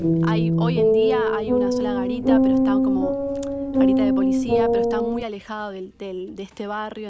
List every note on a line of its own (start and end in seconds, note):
0.00 0.75 E3
0.75 1.47 A3
1.47 2.22 B3
2.25 2.99 C4
2.99 3.73 C#4
3.73 4.48 C4
4.48 5.23 A#3